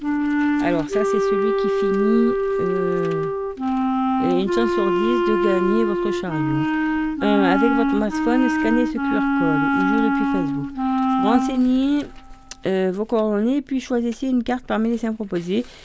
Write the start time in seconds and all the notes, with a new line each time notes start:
0.00 D4
0.88 G4
3.56 C4
4.44 F4
6.27 D#4
7.16 C#4
8.07 D#4
8.93 C#4
10.73 C4